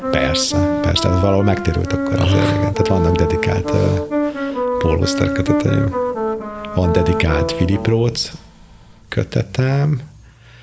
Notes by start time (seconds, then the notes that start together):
0.00 C4
0.50 D4
0.94 E4
1.38 F4
1.82 C#4
2.27 D4
2.73 A3
3.62 D3
4.10 D4
4.33 C#4
4.53 B3
5.00 C#4
5.45 D4
5.65 C#4
5.91 B3
6.14 A3
6.39 G#3
6.81 A3
7.24 E3
7.69 A2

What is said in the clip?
Persze, persze, tehát valahol megtérült akkor az ah. igen. Tehát vannak dedikált uh, Paul Oster köteteim. Van dedikált Philip Roth kötetem,